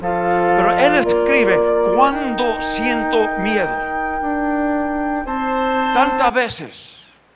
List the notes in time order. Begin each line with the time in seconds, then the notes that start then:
0.00 F3 F4 A4 F5
1.03 A#3 A#4 D5
2.09 D#4 G5
4.21 D4
5.25 C4 C5 A5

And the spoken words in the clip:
Pero él escribe, cuando siento miedo. Tantas veces